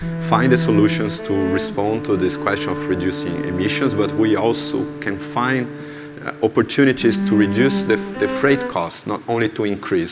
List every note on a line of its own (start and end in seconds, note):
0.01 1.17 E3
1.17 1.73 A3
1.73 6.97 D3
7.00 8.14 G3
8.14 8.43 C4
8.45 8.72 B3